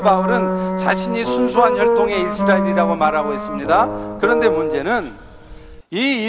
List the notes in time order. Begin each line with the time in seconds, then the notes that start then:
0.00 F#3
1.22 B2
1.52 B3
1.78 A#3
2.10 G#3
2.36 G3
2.99 G#3
3.62 G#2
4.21 D#3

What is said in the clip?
바울은 자신이 순수한 혈통의 이스라엘이라고 말하고 있습니다. 그런데 문제는 이